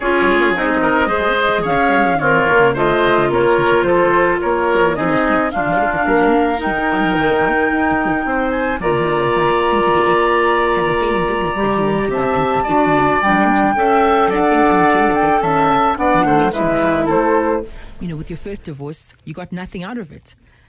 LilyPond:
<<
  \new Staff \with { instrumentName = "flute" } { \time 4/4 \tempo 4 = 109 cis''4 dis''2 f''4 | cis''4 dis''4 cis''4 c''4 | cis''4 dis''4 f''2 | g''2.~ g''8 gis''8 |
ais''1~ | ais''2 a''2 | g''2 fis''4. g''8 | a''4 fis''4 e''4 c''4 | }
  \new Staff \with { instrumentName = "oboe" } { \time 4/4 gis'4. ais'8 c''4 cis''4 | f'4 c''4 ais'4 a'4 | ais'4 gis'4 f'4 ais'4~ | ais'2. c''4 |
d''1~ | d''2 e''4 d''4~ | d''4 e''4 d''2 | e''4 d''8 c''8 b'4 a'4 | }
  \new Staff \with { instrumentName = "clarinet" } { \time 4/4 f'4 dis'4 gis'2 | ais'4 f'2.~ | f'4 dis'4 d'2 | dis'1 |
f'1~ | f'4 g'2 fis'4 | d'4 a'2.~ | a'4 d'4 e'2 | }
  \new Staff \with { instrumentName = "bassoon" } { \time 4/4 cis'4 c'4 gis4 cis'4 | c'8 ais8 a4 ais4 f4 | ais4 c'4 d'4 ais4 | dis'4 dis4 dis'4 c'4 |
ais1~ | ais4 g4 c'4 d'4 | g4 cis'4 d'2 | cis'4 b8 a8 gis4 a4 | }
>>